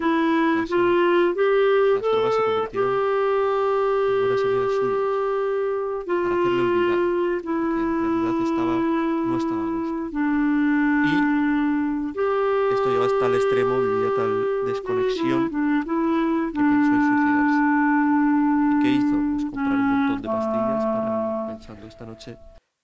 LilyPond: \new Staff \with { instrumentName = "clarinet" } { \time 4/4 \tempo 4 = 89 e'4 f'4 g'4 a'4 | g'1~ | g'4 f'2 e'4~ | e'2. d'4~ |
d'2 g'2~ | g'2 fis'8 e'8 d'8 e'8~ | e'8 d'2.~ d'8~ | d'4 cis'4 a2 | }